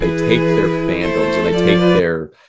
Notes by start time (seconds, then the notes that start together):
0.00 E3 E4 G#4 B4
1.00 A3 A4 C5
1.51 F3 F4 D5
1.78 B4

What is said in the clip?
they take their fandoms and they take their